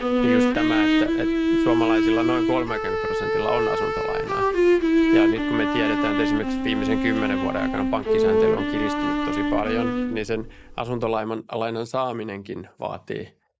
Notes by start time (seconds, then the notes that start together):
0.00 B3
0.55 D#4
1.06 E4
2.67 A4
4.28 G4
4.54 F4
4.81 E4
5.37 D4
6.41 C4
8.05 A3
8.58 D4
9.63 B3